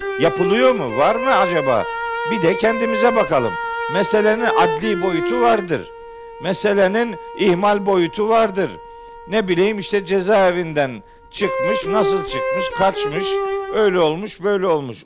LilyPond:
\new Staff \with { instrumentName = "violin" } { \time 4/4 \tempo 4 = 137 g'2 c''2 | ais'2 c''4. ais'8~ | ais'2 a'4 f'4~ | f'4 ais'2.~ |
ais'1~ | ais'1~ | ais'2 c''4 g'4 | c''4 ais'8 gis'8 g'2 | }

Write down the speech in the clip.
Yapılıyor mu? Var mı acaba? Bir de kendimize bakalım. Meselenin adli boyutu vardır. Meselenin ihmal boyutu vardır. Ne bileyim işte cezaevinden çıkmış, nasıl çıkmış, kaçmış, öyle olmuş, böyle olmuş.